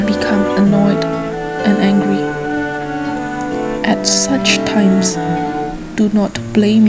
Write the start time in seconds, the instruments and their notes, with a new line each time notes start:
0.00 cello B3, clarinet D4, horn F#4, flute D5
0.66 cello A3, clarinet C#4, horn A4, flute E5
1.30 cello D4, clarinet D4, flute F#5
1.83 cello D3
2.49 cello D4
2.83 cello C#4
3.12 cello B3, horn B4
3.49 cello A3
3.81 cello G3, flute E5
4.43 clarinet C#4, horn A4
4.79 cello F#3
5.10 cello E3, clarinet D4, flute F#5
5.42 cello D3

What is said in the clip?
become annoyed and angry. At such times, do not blame